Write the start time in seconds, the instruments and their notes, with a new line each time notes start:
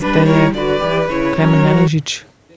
0.00 cello G3, viola D4, violin B4
0.25 viola E4, violin A#4 C#5
0.53 cello D3, viola F#4, violin B4 D5
0.79 cello E3, viola G4
1.08 cello C#3, viola E4, violin C#5
1.35 cello F#3, viola C#4, violin A#4
1.64 viola F#4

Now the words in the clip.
zdaj je Klemen Janežič